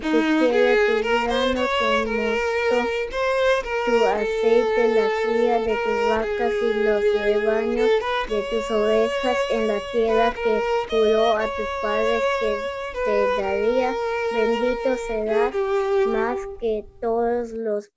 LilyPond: \new Staff \with { instrumentName = "violin" } { \time 4/4 \tempo 4 = 116 dis'4 gis'4 ais'8 c''8 cis''4 | ais'2 c''4 ais'4 | a'2. ais'4 | gis'2. a'8 b'8 |
cis''2.~ cis''8 b'8 | ais'4 dis''4 cis''2~ | cis''4 b'4 ais'2~ | ais'4. gis'8 g'2 | }